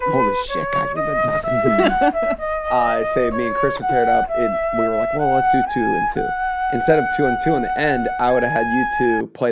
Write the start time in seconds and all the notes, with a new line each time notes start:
0.00 B4
0.48 C#5
0.95 D#5
1.43 E5
1.88 F#5
2.13 E5
2.38 D#5
3.31 C#5
3.79 F#5
4.27 E5
5.18 F#5
5.66 G#5
6.14 F#5
8.26 G#5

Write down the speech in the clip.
Holy shit, guys, we've been talking. uh, say me and Chris were paired up. It we were like, well, let's do two and two. Instead of two and two in the end, I would have had you two play